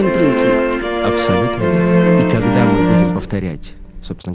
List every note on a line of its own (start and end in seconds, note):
0.00 0.79 A3
0.00 0.82 C4
0.00 2.00 F4
0.00 0.80 C5
0.81 1.58 A#3
0.81 1.59 A#3
0.81 1.59 D5
1.58 2.37 F3
1.58 2.38 A3
1.58 2.38 C5
2.01 2.37 D#4
2.37 2.77 G3
2.37 2.78 A#3
2.37 3.15 D4
2.37 3.19 A#4
2.77 3.17 F3
2.77 3.17 D4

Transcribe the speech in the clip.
импринтинг. Абсолютно верно. И когда мы будем повторять собственно